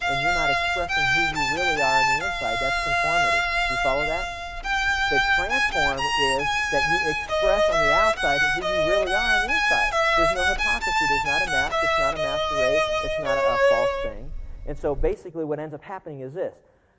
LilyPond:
\new Staff \with { instrumentName = "violin" } { \time 4/4 \tempo 4 = 136 f''2 g''4 a''8 g''8 | a''4 f''2.~ | f''2~ f''8 g''4.~ | g''8 gis''8 g''8 ais''4 gis''4.~ |
gis''8 dis''4 e''4 fis''4 dis''8~ | dis''8 fis''4 gis''4 e''4 fis''8 | gis''8 a''4 gis''8 fis''8 e''4 dis''8~ | dis''2 cis''2 | }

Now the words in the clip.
and you're not expressing who you really are on the inside. That's conformity. Do you follow that? But transform is that you express on the outside who you really are on the inside. There's no hypocrisy. There's not a mask. It's not a masquerade. It's not a, a false thing. And so basically, what ends up happening is this.